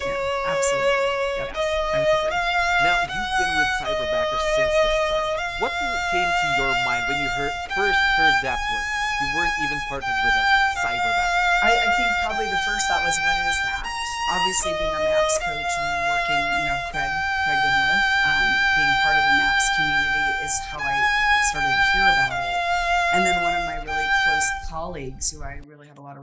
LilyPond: \new Staff \with { instrumentName = "violin" } { \time 4/4 \tempo 4 = 78 cis''2 dis''4 f''4 | fis''4 dis''2 f''4~ | f''2 g''4 gis''4~ | gis''4 g''4 f''2 |
g''2 ais''4 dis''4 | f''2 g''2~ | g''2. gis''4 | g''4 f''2 g''4 | }